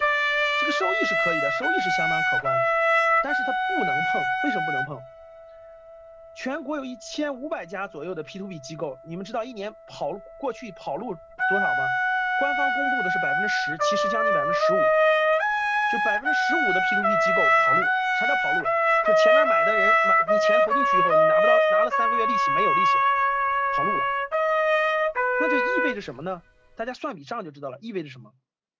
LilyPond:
\new Staff \with { instrumentName = "trumpet" } { \time 4/4 \tempo 4 = 74 d''4 e''4 fis''4 e''4 | fis''2 e''2~ | e''1~ | e''2 fis''2~ |
fis''4 d''4 dis''4 gis''4 | fis''4 e''4 fis''4 e''8 dis''8 | e''4 dis''8 cis''8 dis''4 cis''4~ | cis''2 dis''4 b'4 | }